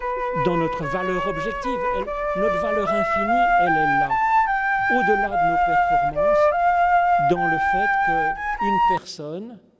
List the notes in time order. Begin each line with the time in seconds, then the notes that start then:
0.00 B4
0.82 C#5
1.63 B4
2.06 D5
2.86 E5
3.27 F5
3.66 G5
4.09 A5
4.46 G5
5.30 F5
6.14 D5
6.51 F5
7.35 G5
8.35 G#5
8.58 A#5